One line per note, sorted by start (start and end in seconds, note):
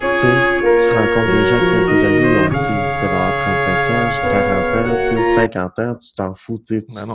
0.00 0.62 C#4
0.00 1.26 F4
0.00 0.62 G#4
0.00 1.87 C#5
0.62 1.25 A#3
0.62 2.20 A#4
1.26 1.57 F#3
1.26 2.50 F#4
1.58 1.86 F3
1.86 2.49 D#3
1.86 2.49 D#5
2.22 2.49 C5
2.49 4.22 C#3
2.49 4.84 G#4
2.49 5.46 C#5
2.49 4.84 F5
4.22 4.85 B3
4.84 5.46 A#3
4.84 5.16 F#4
4.84 5.15 F#5
5.16 5.46 F4
5.16 5.46 A#5